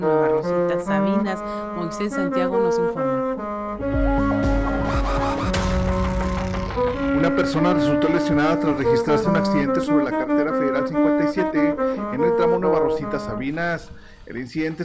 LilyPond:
\new Staff \with { instrumentName = "bassoon" } { \time 4/4 \tempo 4 = 143 dis4 f4 g4 gis4~ | gis4 cis'8 c'8 ais4 c'4 | gis4 cis'2. | cis4 fis2. |
b8 cis'4. d'2~ | d'4 ais8 a8 g4 c'8 d'8 | dis'8 d'8 c'4 d'4 dis'8 d'8 | c'8 gis8 ais4 dis4 gis4 | }